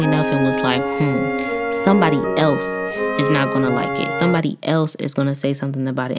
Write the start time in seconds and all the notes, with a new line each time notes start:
0.00 C4 D#4 G#4 G#5
0.72 C#4 F5
1.11 C4
1.47 A#3 A#4
1.85 G#3
2.23 F#3 D#5
2.94 G#3 C4 G#4
3.65 C#3 C#4 F5
4.05 A#4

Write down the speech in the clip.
enough and was like, hmm, somebody else is not gonna like it. Somebody else is gonna say something about it.